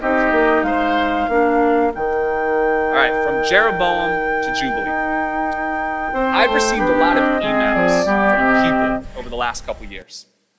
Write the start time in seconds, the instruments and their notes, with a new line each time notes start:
0.00 bassoon C4, clarinet D#4, oboe G4, flute D#5
0.31 bassoon A#3
0.62 bassoon G#3, oboe C5, flute F5
1.28 bassoon A#3, clarinet D4, oboe A#4
1.92 bassoon D#3, clarinet D#4, flute G5
4.84 bassoon D#4
6.13 bassoon C4, oboe C5
6.45 bassoon A3
6.75 bassoon B3, clarinet D4, oboe G4
7.10 bassoon C4, flute D#5
7.41 bassoon G#3, clarinet C4, oboe G#4
7.74 bassoon F3, flute D5
8.05 bassoon G3, clarinet B3, oboe G4
8.36 bassoon C3, clarinet C4, flute D#5